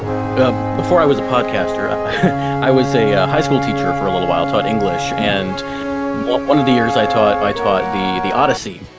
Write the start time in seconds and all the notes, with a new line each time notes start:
0.00 G#2 C4 D#4 G#4
1.09 G#3 G#4 D#5
2.14 C#3 C#4 F5
5.38 C#4 C#5
6.45 G#4 C#5 F5
6.99 C4
7.54 A#3 A#4 F#5